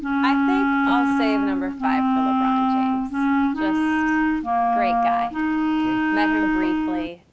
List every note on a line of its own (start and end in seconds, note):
0.00 1.76 C#4
1.77 3.09 C4
3.09 3.53 C#4
3.53 4.42 D#4
4.42 5.30 A#3
5.31 7.07 D#4